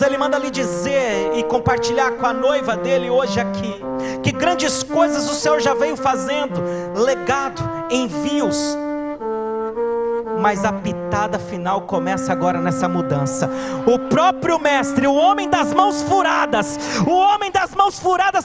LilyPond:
\new Staff \with { instrumentName = "bassoon" } { \time 4/4 \tempo 4 = 111 c'4 f4 dis4 ais4 | c'4 f4 g4 c4 | c'4 d'4 ais4 c'4 | f4 f'4 e'4 d'4~ |
d'4 a4 ais4 a8 g8 | f2 c'2~ | c'2. cis'4 | d'1 | }